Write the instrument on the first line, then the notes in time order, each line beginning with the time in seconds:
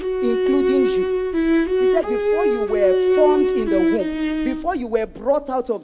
viola
0.00 F#4
1.33 E4
1.66 F#4
2.02 G#4
2.68 F#4
3.66 E4
3.98 D#4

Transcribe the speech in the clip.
including you. He said, before you were formed in the womb, before you were brought out of